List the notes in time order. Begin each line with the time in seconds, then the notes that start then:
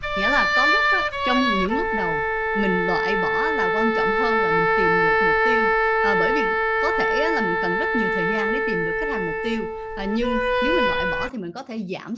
0.02 D5
1.11 C#5
1.68 A4
10.21 B4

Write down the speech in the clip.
Nghĩa là có lúc á, trong những lúc đầu mình loại bỏ là quan trọng hơn là mình tìm được mục tiêu. À, bởi vì có thể là mình cần rất nhiều thời gian để tìm được khách hàng mục tiêu à, nhưng nếu mình loại bỏ thì mình có thể giảm